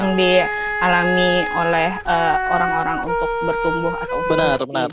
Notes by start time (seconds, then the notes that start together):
0.00 G#4
2.05 F#4
3.06 A#4
4.07 B4